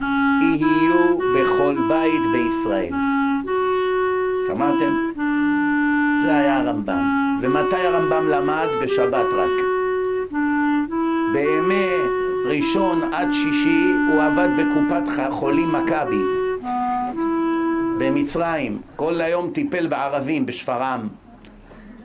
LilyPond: \new Staff \with { instrumentName = "clarinet" } { \time 4/4 \tempo 4 = 105 cis'4 e'4 fis'4 e'4~ | e'4 cis'4 fis'2 | e'4 d'2. | cis'4 fis'2 a'8 g'8 |
fis'2 d'4 e'4 | fis'2 e'4 d'4~ | d'2. e'4 | fis'4 b4 e'2 | }